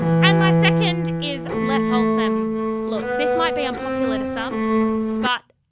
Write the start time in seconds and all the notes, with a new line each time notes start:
0.00 E3
1.52 A3
3.00 B3
3.76 C4
4.50 A3